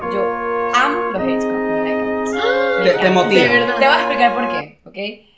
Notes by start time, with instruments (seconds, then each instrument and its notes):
0.00 tuba A#3, trombone F4, horn A#4, trumpet C#5
1.15 tuba C4, trombone D#4, horn G#4, trumpet D#5
2.32 trombone C#4, tuba C#4, trumpet F5
2.90 trombone D#4, trumpet F#5
3.44 tuba A#3, trombone F4, horn C#5, trumpet G#5